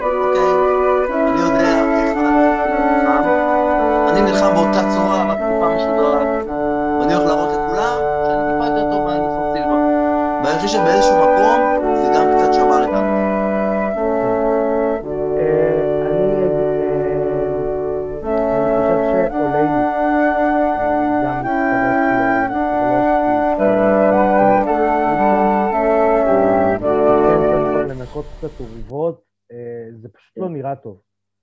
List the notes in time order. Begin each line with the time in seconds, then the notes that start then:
0.00 B3 F#4 B4 D5
1.08 C#4 E4 E5
1.62 A4
2.13 D4 F#5
2.69 C#4
3.22 B3 B4
3.77 A3
4.29 G3 E5
5.34 A3 C#4 A4
6.44 D3 D4 F#5
9.65 D4
10.71 B3 B4 G5
11.77 A3 F#4 F#5
12.85 G3 B4 E5
13.92 A3 C#4 A4
15.01 D3 F#4 D5
18.21 A3 C#4 E5
19.29 D4 F#5
21.40 C#4 E4 G5
22.48 D4 F#5
23.58 G3 B4 E5
24.11 F#5
24.37 G5
24.65 A3 A4 F#5
25.17 G3
25.70 A3 C#4 E5
26.24 G2 G4
26.78 D3 A3 F#4 D5